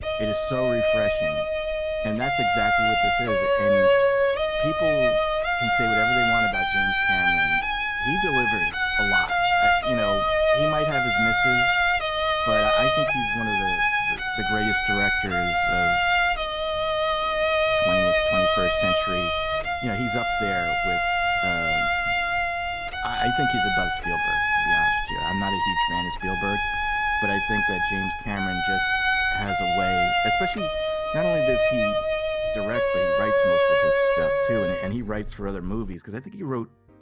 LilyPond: \new Staff \with { instrumentName = "violin" } { \time 4/4 \tempo 4 = 55 dis''2 f''4 cis''4 | dis''4 f''4 g''4 gis''4 | fis''8 f''8 dis''4 f''4 dis''4 | gis''4 fis''4 f''4 dis''4~ |
dis''2 f''2~ | f''4 fis''4 gis''4 ais''4 | gis''2 fis''4 f''4 | dis''2 cis''2 | }